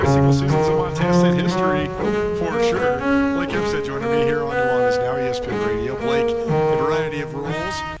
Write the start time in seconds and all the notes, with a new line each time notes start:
0.02 C#3
0.50 D#3
0.99 F3
1.49 F#3
2.03 G#3
2.50 A#3
2.77 B3
2.99 C#4
3.52 G#3
4.00 A#3
4.49 B3
5.50 G#3
5.99 A#3
6.48 D#3
7.50 D#4